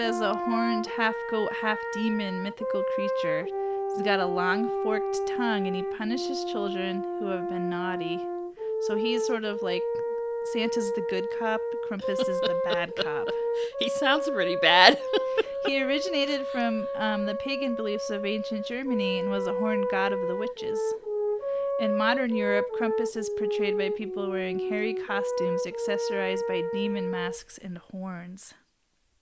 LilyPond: \new Staff \with { instrumentName = "horn" } { \time 4/4 \tempo 4 = 70 f'4 ais'2 c''4 | g'2. f'4~ | f'2 a'4 ais'4~ | ais'2 c''4 ais'4 |
cis''4. c''8 cis''2~ | cis''2 b'2 | a'8 gis'8 cis''4 b'8 a'8 gis'4 | fis'4~ fis'16 b'8. ais'2 | }